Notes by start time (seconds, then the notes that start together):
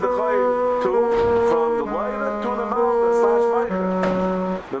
0.00 B3
0.91 A#3
1.84 G#3
2.74 A#3
3.68 F#3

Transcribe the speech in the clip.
the chayv to? From the leiva to the malva slash meicher. The